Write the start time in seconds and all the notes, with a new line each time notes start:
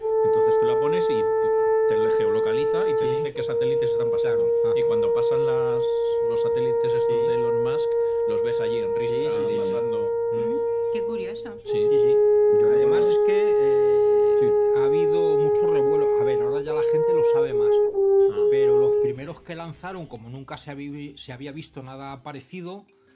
0.00 A4
3.35 A#4
11.65 G#4
16.66 A#4
17.49 G#4
17.93 G4
18.33 G#4